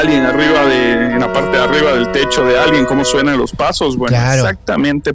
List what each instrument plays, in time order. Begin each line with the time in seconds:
0.00 bassoon C#4, clarinet E4, oboe G#4, flute E5
1.10 bassoon F#3, clarinet F#4, oboe A#4
2.18 bassoon B3, oboe B4, flute D#5